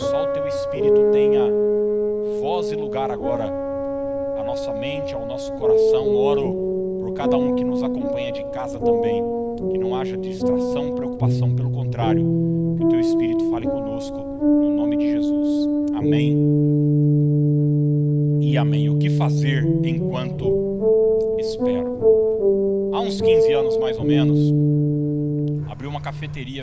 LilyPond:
\new Staff \with { instrumentName = "tuba" } { \time 4/4 \tempo 4 = 75 cis'4 gis2. | cis'2. a8 gis8 | fis4 b4 cis'4 ais4 | fis4 b4 b,4 e4 |
e'4 cis'4 d'2 | d1~ | d8 e8 fis8 g8 a4 b8 a8 | g4 a4 d2 | }